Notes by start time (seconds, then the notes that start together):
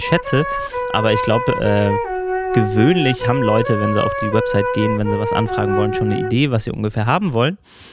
0.00 B4
0.24 C#5
0.71 B4
1.62 A#4
2.04 F#4
3.19 B4
3.64 C#5
4.32 B4
5.03 A#4
5.45 F#4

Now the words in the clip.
Schätze, aber ich glaube, äh, gewöhnlich haben Leute, wenn sie auf die Website gehen, wenn sie was anfragen wollen, schon eine Idee, was sie ungefähr haben wollen.